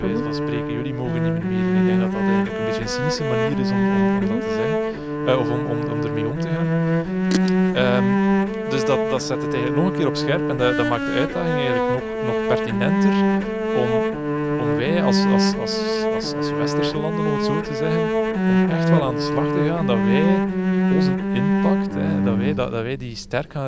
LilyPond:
\new Staff \with { instrumentName = "cello" } { \time 4/4 \tempo 4 = 85 d4. e8 fis4 g8 a8 | b8 a8 g4 a4 d4~ | d4 e4 fis4 g4 | a4 d2 d'8 cis'8 |
b4 a4 g4 a4 | d4 g4 a4 d4 | gis4 a4 fis8 e8 d4 | g4 fis4 g4 g,4 | }